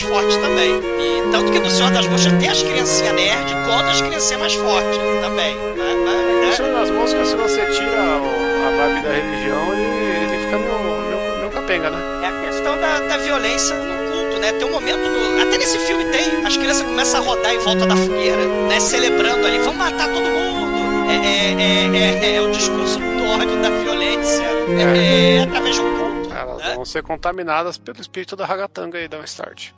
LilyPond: <<
  \new Staff \with { instrumentName = "violin" } { \time 4/4 \tempo 4 = 73 dis''4 cis''2 dis''4 | f''4 dis''2 cis''4 | dis''4 f''4 g''4 gis''4~ | gis''4 dis''4 e''2~ |
e''2 fis''4 gis''4~ | gis''4 cis''4 dis''4 f''4 | fis''4 f''4 dis''2 | f''8 dis''8 d''4 c''4 ais'4 | }
  \new Staff \with { instrumentName = "violin" } { \time 4/4 b'4 ais'2~ ais'8 c''8 | cis''4 c''2 ais'4 | gis'2 ais'4 c''4~ | c''2 cis''2~ |
cis''2 b'2 | cis''2 c''8 ais'8 gis'4 | ais'4 f'4 ais'4 gis'8 fis'8 | f'4. ais'4 a'8 f'4 | }
  \new Staff \with { instrumentName = "viola" } { \time 4/4 gis'8 fis'8 f'4 fis'2 | gis'2. f'4 | dis'4 cis'2 dis'4~ | dis'4 gis'2.~ |
gis'4 a'4 fis'4 e'4~ | e'4 fis'2 f'8 dis'8 | cis'2. c'4~ | c'4 d'8. dis'16 f'8 c'8 d'4 | }
  \new Staff \with { instrumentName = "cello" } { \time 4/4 gis4 ais8 gis8 fis8 f8 dis4 | cis4 gis2 ais4 | c'4 cis'4 ais4 gis4~ | gis2 cis'2~ |
cis'2 dis'4 e'8 dis'8 | cis'8 b8 ais8 fis8 gis4 cis'8 b8 | ais4 gis4 fis4 gis4 | a4 ais4 f4 ais4 | }
>>